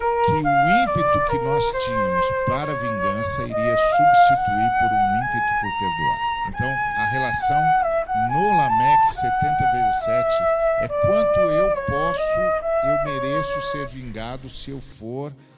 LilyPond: \new Staff \with { instrumentName = "flute" } { \time 4/4 \tempo 4 = 138 ais'4 f''4 d''4 ais'4 | c''2 cis''2 | dis''4 f''4 fis''2 | gis''4 ais''2 gis''4~ |
gis''4 fis''4 e''8 fis''8 gis''4 | a''4 fis''2 e''4~ | e''4 d''2 cis''4 | dis''4 e''4 cis''2 | }